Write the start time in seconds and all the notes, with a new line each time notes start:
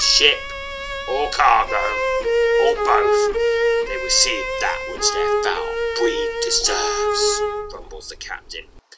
0.00 C#5
1.67 C5
2.23 A#4
2.75 G#4
3.34 A#4
3.86 C5
4.98 G#4
5.55 A#4
6.64 G#4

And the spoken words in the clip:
ship or cargo or both. They received that which their foul breed deserves, grumbles the captain.